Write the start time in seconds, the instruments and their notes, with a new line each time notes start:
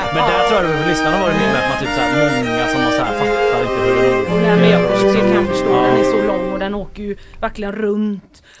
0.00 cello A#3, viola A#4, violin D5 F5
0.59 cello D#4, violin D#5 G5
1.22 cello G3, viola C5, violin G#5
1.55 cello C4
1.81 cello D4, viola A#4, violin F5 A#5
2.13 violin D5
2.27 violin A#5
2.41 cello D#4, violin D#5 G5
2.73 violin D5
3.03 cello G#3, viola G#4, violin C5 F5
3.35 cello A#3
3.62 cello C4, viola G4, violin D#5
4.26 cello F3, viola G#4, violin D5
4.87 cello G3, viola G4, violin B4
5.21 viola F4
5.43 cello C3, viola D#4, violin G4 C5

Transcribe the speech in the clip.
Men Ja. där tror jag det för lyssnarna var det mycket med Yes. att man typ så här, många som har så här, fattar inte hur den åker. Nej men jag och först, liksom, det kan jag förstå. ja. Den är så lång och den åker ju verkligen runt.